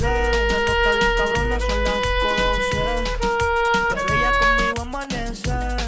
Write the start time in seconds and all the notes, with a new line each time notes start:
0.03 A#4
1.59 B4
3.19 A#4
3.95 C#5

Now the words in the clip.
Una nota bien cabrona, son las 12. Pero ella conmigo amanece.